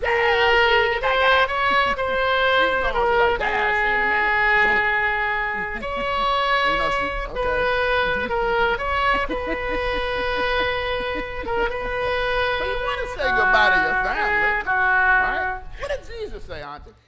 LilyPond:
\new Staff \with { instrumentName = "oboe" } { \time 4/4 \tempo 4 = 123 ais'2 c''4 cis''4 | c''2 ais'4 gis'4~ | gis'1 | cis''2. b'4~ |
b'4 ais'4 cis''4 b'4~ | b'2.~ b'8 ais'8 | b'2. fis'4~ | fis'4 gis'4 fis'2 | }